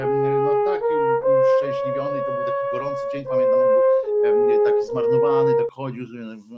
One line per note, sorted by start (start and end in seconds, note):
0.00 0.80 G#4
0.80 1.21 A#4
1.22 1.62 C5
1.62 3.24 C#5
3.25 4.03 C5
4.03 4.84 G#4
4.88 5.69 A#4